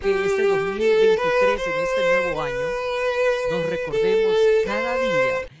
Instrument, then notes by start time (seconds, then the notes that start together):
violin
0.01 G4
0.78 A4
1.17 B4
1.57 C5
2.34 B4
3.91 A4
4.65 C5